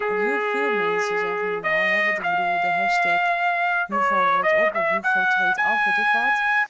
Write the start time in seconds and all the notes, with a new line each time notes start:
0.00 G#4
1.63 D#5
2.23 F5
3.90 C#5
4.43 D#5
4.73 E5
5.03 F#5
5.56 G#5